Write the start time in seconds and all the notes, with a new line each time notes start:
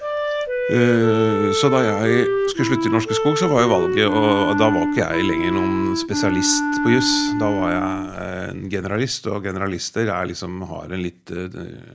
0.00 D5
0.47 B4
1.00 A4
2.02 G4
2.54 E4
3.05 A4
3.55 F#4
4.03 D4
5.09 E4
6.08 D4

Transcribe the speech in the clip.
Eh, Så da jeg skulle slutte i Norske Skog, så var jo valget Og da var ikke jeg lenger noen spesialist på juss. Da var jeg en generalist, og generalister er liksom, har en litt eh,